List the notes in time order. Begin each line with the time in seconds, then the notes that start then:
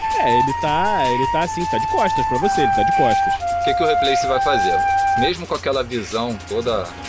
0.00 A5
0.48 A#5
1.45 A5
2.41 G5
3.39 F5
4.32 G5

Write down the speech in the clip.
É, ele tá, ele tá assim, tá de costas pra você, ele tá de costas. O que, que o Replace vai fazer? Mesmo com aquela visão toda